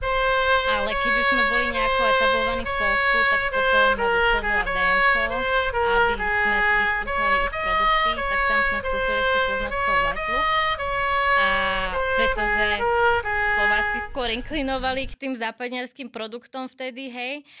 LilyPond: \new Staff \with { instrumentName = "oboe" } { \time 4/4 \tempo 4 = 136 c''2 cis''2 | c''2 cis''2 | c''4 ais'4 gis'8 cis''4. | c''4 ais'4 gis'2 |
cis''4 dis''4. cis''4. | c''2 cis''4 dis''4~ | dis''8 cis''2~ cis''8 c''4 | gis'4 ais'4 gis'2 | }